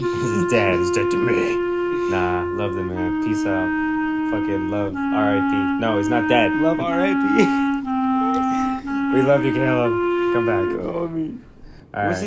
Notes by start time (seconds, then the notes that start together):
0.00 F4
2.92 D#4
4.90 C#4
5.83 D#4
6.87 C#4
7.82 C4
8.82 C#4
9.32 D#4
9.81 F4